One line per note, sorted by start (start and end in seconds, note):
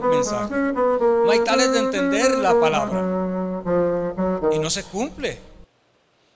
0.00 0.24 B3
0.24 0.49 G#3
0.49 0.73 C#4
0.74 0.98 B3
0.98 1.47 A#3
1.48 1.94 C4
1.94 2.18 C#4
2.20 2.44 C4
2.47 2.71 A#3
2.71 2.90 G#3
2.90 3.63 F#3
3.65 4.13 F3
4.16 4.40 F#3
4.40 4.65 D#3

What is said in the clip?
mensaje. No hay tales de entender la palabra. Y no se cumple.